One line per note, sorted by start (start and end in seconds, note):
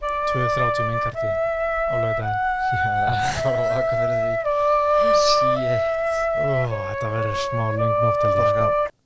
0.01 1.12 D5
1.14 2.21 E5
2.21 3.32 F#5
3.34 4.44 E5
4.44 5.55 D5
5.56 6.67 E5
6.69 7.77 C#5
7.77 8.88 D5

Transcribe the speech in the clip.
2.30 minnkarti á lögudaginn ég er bara að vaka fyrir því. Ó, þetta verður smá löng nótt held ég bara sko.